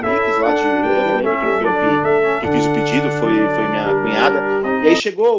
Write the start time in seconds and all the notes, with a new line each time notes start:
0.00 C#4 E4 A4 E5
0.42 D4 F#5
0.82 G3 B4 G5
1.22 A3 C#4 A4 E5
1.42 G3
1.62 F#3 D4 D5
1.82 D3
2.02 A3 E5
2.22 C#4
2.43 D3 D4 F#5
3.23 F#3 D5
3.83 G3 G4 A#4
4.63 C4 D#4 D#5
4.85 A4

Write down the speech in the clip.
mix lá de. Eu nem lembro que não foi eu que, que fiz o pedido, foi, foi minha cunhada. E aí chegou